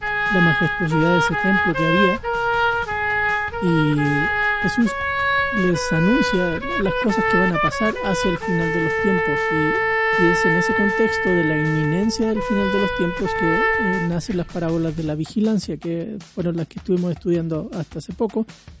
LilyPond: \new Staff \with { instrumentName = "oboe" } { \time 4/4 \tempo 4 = 136 gis'2 ais'4 gis'4 | c''4 ais'4. gis'4. | ais'4 gis'2 cis''4~ | cis''4 b'2 cis''8 b'8 |
a'4 d''8 cis''8 b'4 a'4~ | a'1~ | a'1 | b'2 a'2 | }